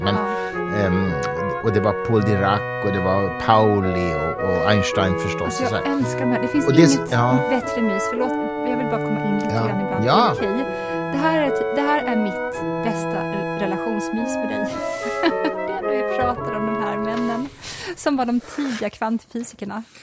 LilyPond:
<<
  \new Staff \with { instrumentName = "trumpet" } { \time 4/4 \tempo 4 = 110 cis''1 | dis''2. e''4 | dis''4 cis''2 b'4~ | b'4 fis''4 e''4 fis''4~ |
fis''2. gis''4~ | gis''4 fis''2 gis''4~ | gis''2. e''4 | dis''8 e''16 fis''16 dis''4 cis''2 | }
  \new Staff \with { instrumentName = "horn" } { \time 4/4 ais'4 gis'8 ais'8 b'4 ais'4 | b'2. cis''4 | b'2 ais'4 fis'4 | gis'4 b'4 a'2~ |
a'2 b'2~ | b'8 cis''16 dis''16 cis''4 b'2~ | b'2 dis''4. cis''8~ | cis''8 c''16 ais'16 c''4 gis'2 | }
  \new Staff \with { instrumentName = "trombone" } { \time 4/4 fis'4 gis'4 fis'8 f'8 fis'4~ | fis'1~ | fis'4 gis'4 fis'8 e'8 dis'4 | e'4 d'4 e'4 d'4~ |
d'2. e'4~ | e'2 dis'4 e'4~ | e'2 dis'4 e'8 gis'8 | a'8 dis'8 gis'8 fis'8 e'2 | }
  \new Staff \with { instrumentName = "tuba" } { \time 4/4 fis4 f4 cis4 fis4 | b,2 b4 ais4 | b4 e4 fis4 b,4 | e4 b4 cis'4 d'4 |
d4 d'8 cis'8 b8 a8 g8 fis8 | e4 a4 b4 e4~ | e4 e'4 c'4 cis'4 | fis4 gis4 cis2 | }
>>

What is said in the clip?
Men, Ja. Ehm, och det var Paul Dirac och det var Pauli och, och Einstein förstås. Alltså jag här. älskar de här. Det finns det inget ja. bättre mys. Förlåt, jag vill bara komma in lite Ja. grann ibland. Ja. Okej. Det, här är, det här är mitt bästa re- relationsmys med dig. det är när vi pratar om de här männen som var de tidiga kvantfysikerna.